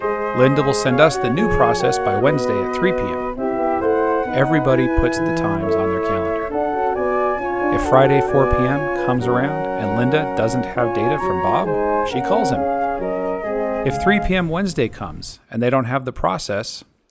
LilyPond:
<<
  \new Staff \with { instrumentName = "flute" } { \time 4/4 \tempo 4 = 134 dis''2 f''8 fis''8 gis''4 | fis''4 dis''2~ dis''8 e''8~ | e''8 fis''2 gis''4.~ | gis''8 e''2 fis''4 gis''8~ |
gis''4. fis''4 gis''4.~ | gis''8 fis''2.~ fis''8 | gis''4 ais''4 gis''4 fis''4 | f''4 dis''2 f''4 | }
  \new Staff \with { instrumentName = "flute" } { \time 4/4 c''2 cis''2~ | cis''4 b'2~ b'8 g'8~ | g'8 c''4 b'2~ b'8~ | b'8 cis''2 a'4 d''8~ |
d''8 cis''4 a'4 d''4 cis''8 | b'8 ais'2.~ ais'8 | cis''2 c''4 ais'4 | gis'4 ais'4 gis'2 | }
  \new Staff \with { instrumentName = "horn" } { \time 4/4 gis'2~ gis'8 fis'8 gis'4 | fis'2.~ fis'8 e'8~ | e'4. dis'4 e'4.~ | e'2~ e'8 d'8 fis'4~ |
fis'8 f'4 fis'2 f'8~ | f'8 cis'2.~ cis'8 | f'4 fis'8 f'8 dis'4 cis'4~ | cis'2 c'4 gis4 | }
  \new Staff \with { instrumentName = "tuba" } { \time 4/4 gis2 cis'4 f4 | ais4 b2~ b8 c'8 | b8 a4 b4 e'4 e8~ | e8 a2 d'8 cis'8 b8~ |
b8 cis'8 d'4 cis'8 b4 cis'8~ | cis'8 fis2.~ fis8 | cis'4 fis4 gis4 ais8 c'8 | cis'4 fis4 gis4 cis4 | }
>>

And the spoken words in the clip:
Linda will send us the new process by Wednesday at 3 p.m. Everybody puts the times on their calendar. If Friday 4 p.m. comes around and Linda doesn't have data from Bob, she calls him. If 3 p.m. Wednesday comes and they don't have the process,